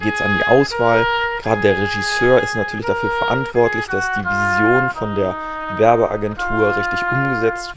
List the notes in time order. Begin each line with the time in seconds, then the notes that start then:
0.00 G#4
0.70 A#4
1.44 G#4
2.82 A#4
3.54 G#4
3.87 F#4
4.24 F4
4.94 D#4
6.37 F4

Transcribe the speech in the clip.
geht es an die Auswahl. Gerade der Regisseur ist natürlich dafür verantwortlich, dass die Vision von der Werbeagentur richtig umgesetzt